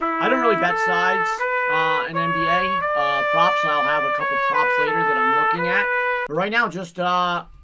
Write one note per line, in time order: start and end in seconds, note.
0.01 0.68 E4
0.68 1.38 A4
1.39 2.08 B4
2.13 2.81 C#5
2.81 4.19 D5
4.19 4.53 C#5
4.53 4.86 B4
4.86 5.56 A4
5.57 6.27 B4